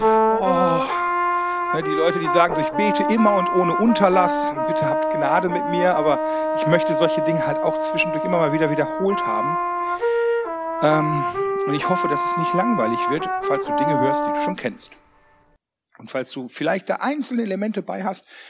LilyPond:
\new Staff \with { instrumentName = "trombone" } { \time 4/4 \tempo 4 = 132 a4 c'4 f'2 | g'4 f'8 dis'8 d'4 f'4~ | f'8 dis'8 d'4 dis'2 | d'4 dis'2.~ |
dis'1 | f'2 ais'4 e'4 | f'4 g'4 f'2~ | f'4 fis'8 g'8 d'2 | }